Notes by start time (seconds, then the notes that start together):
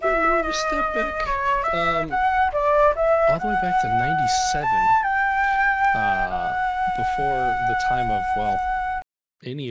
0.01 E5
0.43 D#5
1.26 C#5
1.63 E5
2.09 F#5
2.52 D5
2.95 E5
3.38 F#5
4.61 A5
5.03 G5
6.29 F#5